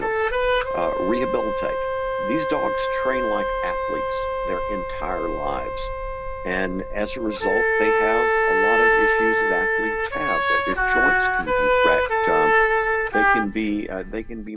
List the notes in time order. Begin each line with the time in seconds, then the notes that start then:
0.00 A4
0.31 B4
0.64 C5
7.40 A4
10.11 C#5
10.75 F#4
11.46 B4
12.09 A4
13.12 G4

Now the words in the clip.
them. Uh, rehabilitate. These dogs train like athletes their entire lives. And as a result, they have a lot of issues that athletes have. That their joints can be wrecked. Um, they can be uh, they can be